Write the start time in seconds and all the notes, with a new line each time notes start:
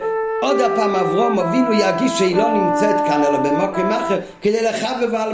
0.00 A4
0.47 G4
1.38 E4
2.32 D4
3.72 E4